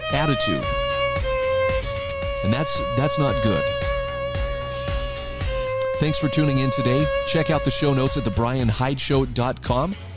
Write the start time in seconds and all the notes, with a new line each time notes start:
0.00 D#5
0.60 C#5
1.22 C5
1.83 C#5
5.46 C5
6.06 C#5